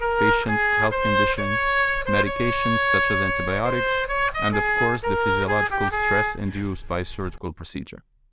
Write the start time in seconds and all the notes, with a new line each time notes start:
0.00 A#4
0.47 G#4
0.90 C5
1.36 C#5
2.05 C5
2.25 C#5
3.64 C5
4.08 C#5
4.34 D#5
4.52 G#4
5.02 A#4
5.46 G#4
5.70 G4
5.91 G#4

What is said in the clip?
patient health condition, medications such as antibiotics, and of course the physiological stress induced by surgical procedure.